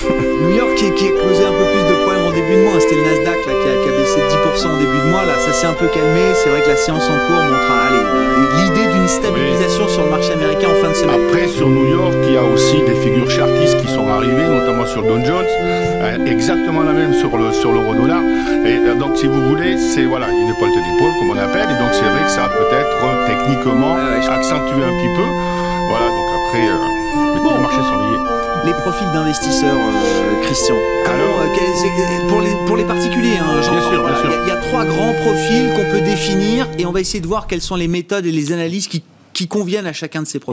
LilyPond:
<<
  \new Staff \with { instrumentName = "violin" } { \time 4/4 \tempo 4 = 52 c''4 d''4 c''4 d''4 | e''4 f''4 g''8 f''8 e''4 | d''2 c''4. d''8 | e''4 f''4 g''2~ |
g''4. a''4 g''4 f''8~ | f''8 e''4 a''2~ a''8~ | a''8 g''2 a''4.~ | a''8 gis''4 g''2~ g''8 | }
  \new Staff \with { instrumentName = "viola" } { \time 4/4 g'2 a'8 c''4 b'8 | c''2 d''4. c''8~ | c''4 b'4 g'2 | c''1~ |
c''2~ c''8 d''4.~ | d''8 c''2. d''8~ | d''4. c''2~ c''8~ | c''4 d''4 ais'2 | }
  \new Staff \with { instrumentName = "viola" } { \time 4/4 e'4 d'4 e'4 g'4~ | g'4 a'4 g'4. a'16 ais'16 | a'4 g'8 f'8 e'4. f'8 | g'4 a'4 e'8 f'8 g'8 e'8 |
f'8 g'8 e'8 f'4 d'4 g'8~ | g'4. f'2~ f'8~ | f'4. e'4 f'4.~ | f'2 dis'2 | }
  \new Staff \with { instrumentName = "tuba" } { \time 4/4 c'4 b4 a4 g4 | c'8 b8 a4 b4 c'4 | f4 g4 c2 | c'8 b8 a8 f8 c'8 d'8 e'8 c'8 |
d'8 e'8 c'8 f'4 b8 g8 a8 | b8 c'4 f4 f'8 e'8 d'8 | c'8 ais4 c'8 ais8 a8 g8 f8~ | f4 ais4 dis2 | }
>>